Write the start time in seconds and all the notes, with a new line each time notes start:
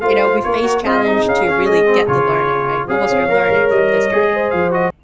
0.00 A3 F4 C5 F5
0.42 A#3 A#4 C#5
0.62 F#4
0.83 C4 F4 G#4 D#5
1.06 D#4
1.26 C#4 F5
1.48 C#4
1.65 G#3 D#5
1.85 C4
2.06 C#3 F4 C#5
2.87 C#4 G#4 C#5 F5
3.09 C4
3.28 A#3 A#4
3.49 G#3
3.70 G3 D#5
4.12 G#3 G#4
4.32 C5
4.50 F3 F5
4.71 F#4 D#5